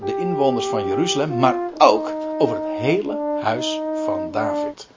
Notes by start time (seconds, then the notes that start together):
0.01 G4
1.28 F4
1.73 D#4
3.04 D4
3.46 D#4
4.30 D4